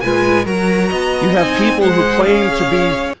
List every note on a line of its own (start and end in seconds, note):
0.00 0.46 G#3
0.00 0.44 F4
0.00 0.45 B4
0.00 0.45 G#5
0.44 0.90 F#3
0.44 1.34 F#4
0.44 0.89 A#4
0.44 1.35 A#5
0.89 1.35 B3
0.89 1.78 D#5
1.35 1.82 C4
1.35 1.80 D#4
1.35 1.80 G#5
1.80 2.26 G#3
1.80 3.13 G#4
1.80 2.25 C5
1.80 2.23 F#5
2.23 3.13 C#5
2.23 3.12 F5
2.29 3.13 C#4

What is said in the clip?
area. You have people who claim to be